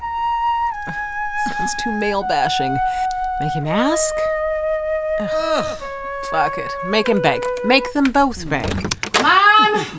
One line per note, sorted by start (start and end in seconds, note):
0.00 0.71 A#5
0.71 2.16 G#5
2.19 3.63 F#5
3.63 5.79 D#5
5.79 7.04 C#5
7.04 7.94 B4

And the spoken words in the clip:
Sounds too male bashing. Make him ask? Ugh. Fuck it. Make him beg. Make them both beg. Mom,